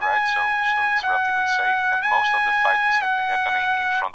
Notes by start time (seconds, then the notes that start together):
0.00 G#5
1.02 F#5
2.02 G#5
3.01 F#5